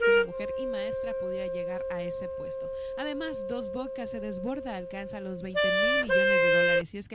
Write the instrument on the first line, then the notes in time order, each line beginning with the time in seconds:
clarinet
0.00 A#4
0.24 C5
5.54 D5
6.09 C5